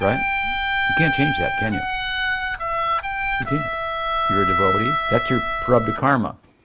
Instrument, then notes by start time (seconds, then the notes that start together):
oboe
0.00 G5
1.71 F#5
2.59 E5
3.02 G5
3.45 E5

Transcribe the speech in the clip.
right? Mm-hmm. You can't change that, can you? You can't. You're a devotee. That's your prarabdha karma.